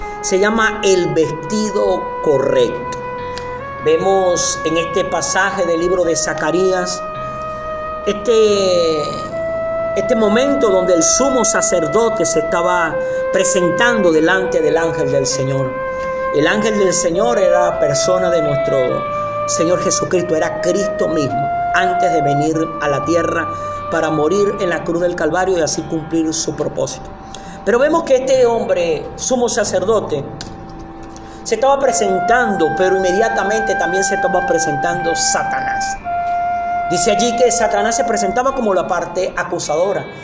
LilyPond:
\new Staff \with { instrumentName = "flute" } { \time 4/4 \tempo 4 = 50 gis'4 b'2 cis''4~ | cis''4 dis''2~ dis''8. e''16~ | e''2~ e''8. c''4 b'16~ | b'8. c''4. d''8 e''4 d''16~ |
d''8. dis''4 f''4 d''4~ d''16~ | d''8. g''2.~ g''16~ | g''2~ g''8 f''8 g''4~ | g''2 f''2 | }